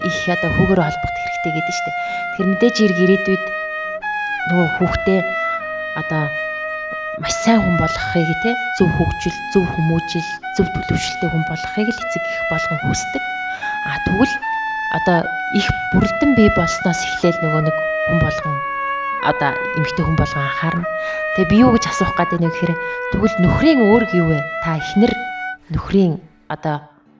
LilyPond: \new Staff \with { instrumentName = "trumpet" } { \time 4/4 \tempo 4 = 75 dis''4 f''2 dis''4~ | dis''4 gis''8 fis''8 e''4 dis''4~ | dis''4 e''4 fis''4 gis''4~ | gis''4 fis''2 e''4 |
fis''4 gis''4 a''4 fis''4 | e''4 fis''8 e''8 dis''4 cis''4 | b'4 cis''4 dis''4 cis''4 | b'4 e''2 fis''4 | }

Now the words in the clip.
Их одоо хүүгээр холбогдох хэрэгтэй гэдэг нь шүү дээ. Тэгэхээр мэдээж ирг ирээдүйд нөгөө хүүхдээ одоо маш сайн хүн болгохыг те зөв хөгжил, зөв хүмүүжил, зөв төлөвшөлтэй хүн болгохыг л эцэг их болгон хүсдэг. А тэгвэл одоо их бүрэлдэн бий болсноос эхлээл нөгөө нэг хүн болгон одоо эмэгтэй хүн болгон анхаарна. Тэгээ би юу гэж асуух гээд байна вэ гэхээр тэгвэл нөхрийн үүрэг юу вэ? Та эхнэр нөхрийн одоо